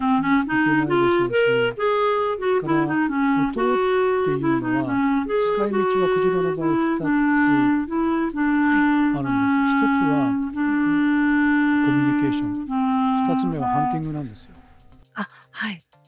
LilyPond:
\new Staff \with { instrumentName = "clarinet" } { \time 4/4 \tempo 4 = 137 c'8 cis'8 dis'4 f'4 ais'4 | gis'4. fis'8 e'8 dis'8 cis'4 | fis'2 e'8 dis'8 cis'4 | gis'4 fis'2 e'4 |
d'2 e'4 d'4~ | d'4 cis'2. | d'1~ | d'4 c'2 b4 | }